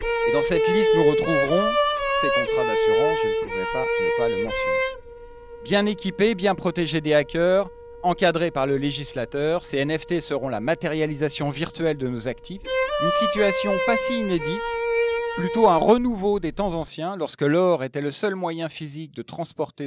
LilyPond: \new Staff \with { instrumentName = "violin" } { \time 4/4 \tempo 4 = 121 ais'4 a'4. cis''8 d''4 | cis''4 a'2 ais'4~ | ais'4 c''4 ais'2~ | ais'1~ |
ais'1~ | ais'1~ | ais'4. c''8 d''4 c''4~ | c''4 ais'2. | }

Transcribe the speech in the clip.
et dans cette liste nous retrouverons ces contrats d'assurance, je ne pouvais pas ne pas le mentionner. Bien équipés, bien protégés des hackers, encadrés par le législateur, ces NFT seront la matérialisation virtuelle de nos actifs, une situation pas si inédite plutôt un renouveau des temps anciens, lorsque l'or était le seul moyen physique de transporter